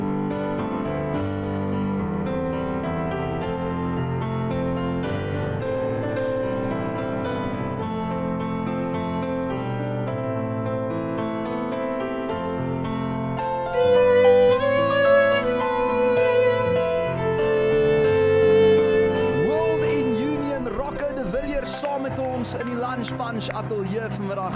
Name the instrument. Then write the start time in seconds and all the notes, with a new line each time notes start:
violin
0.00 A4
13.73 B4
14.58 C#5
15.43 B4
17.17 A4